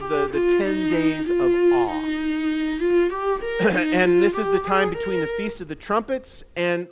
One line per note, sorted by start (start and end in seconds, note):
0.00 0.31 G4
0.33 0.63 F4
0.63 1.25 D#4
1.26 1.87 F4
1.87 2.79 D#4
2.79 3.10 F4
3.10 3.40 G4
3.41 3.71 A#4
3.71 4.02 D#4
4.03 4.33 F4
4.33 4.63 G4
4.63 4.94 G#4
4.94 5.56 A#4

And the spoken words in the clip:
the, the 10 days of awe. and this is the time between the Feast of the Trumpets, and,